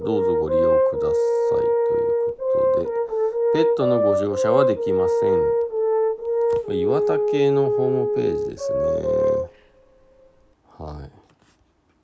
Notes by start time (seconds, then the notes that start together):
0.00 A#4
0.47 C5
0.93 A#4
2.38 C5
2.84 A#4
3.08 A4
3.32 A#4
3.79 D5
4.29 C5
4.76 A#4
5.70 A4
6.18 A#4
6.63 G#4
8.57 C#5
9.02 C5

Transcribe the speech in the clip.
どうぞご利用ください。ということで、ペットのご乗車はできません。岩田系のホームページですね。は